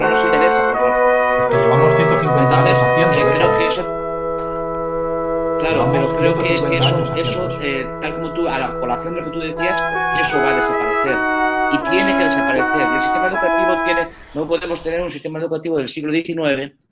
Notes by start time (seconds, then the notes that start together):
0.00 A3 F#4 C5 F#5
0.73 B3 B4 D#5
1.47 A#3 G4 C#5 E5
2.24 B3 F#4 B4 D#5
3.19 G#4
3.40 A4
3.75 E3 G#4 E5
9.55 E4 G#5
9.93 F#4
10.29 E4 G#4 F#5
10.71 E5
11.06 D#4 F#4 F#5
11.81 C#4 E4 G#5
12.55 D#4 F#4 F#5
13.33 E4 G#5